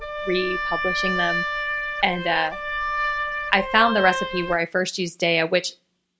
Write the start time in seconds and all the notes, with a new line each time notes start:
0.00 D5
2.05 C5
2.50 D5
3.55 C5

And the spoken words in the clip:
republishing them. And uh, I found the recipe where I first used Daya, which